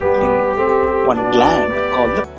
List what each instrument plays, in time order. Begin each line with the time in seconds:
0.00 tuba G3, trombone B3, trumpet G4, horn G4
0.55 tuba A3, trombone C4
1.12 tuba B3, trombone D4, horn F#4, trumpet D5
1.70 trombone G4, horn B4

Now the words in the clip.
in one gland called the